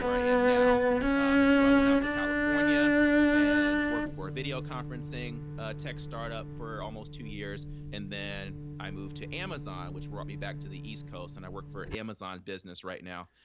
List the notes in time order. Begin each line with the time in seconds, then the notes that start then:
0.00 B3
1.01 C#4
2.02 D4
4.05 D3